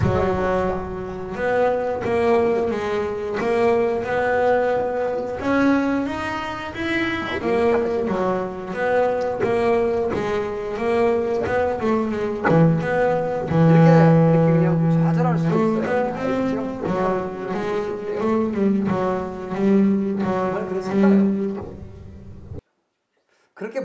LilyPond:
\new Staff \with { instrumentName = "double bass" } { \time 4/4 \tempo 4 = 89 fis2 b4 ais4 | gis4 ais4 b2 | cis'4 dis'4 e'4 ais4 | fis4 b4 ais4 gis4 |
ais4 b8 a8 gis8 e8 b4 | e2. a8 b8 | c'4 fis4 gis4 a8 g8 | fis4 g4 fis4 g4 | }